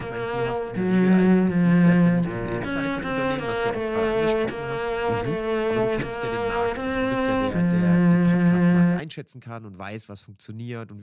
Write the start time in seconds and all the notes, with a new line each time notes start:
0.00 A#3
0.76 F#3
1.49 F3
2.25 A#2
2.64 C#4
3.02 C4
3.38 A#3
3.73 A3
4.49 A#3
5.25 A3
6.01 A#3
6.75 C4
7.53 F3